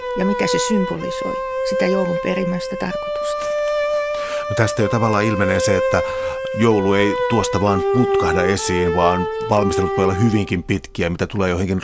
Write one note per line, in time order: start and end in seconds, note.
0.00 0.95 B4
0.98 2.89 C5
2.89 4.79 D5
4.79 6.69 C5
6.70 7.65 B4
7.65 8.56 G4
8.56 9.52 A4
9.56 10.51 G4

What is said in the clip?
Ja mitä se symbolisoi? Sitä joulun perimmäistä tarkoitusta. No tästä jo tavallaan ilmenee se, että joulu ei tuosta vaan putkahda esiin, vaan valmistelut voi olla hyvinkin pitkiä, mitä tulee johonkin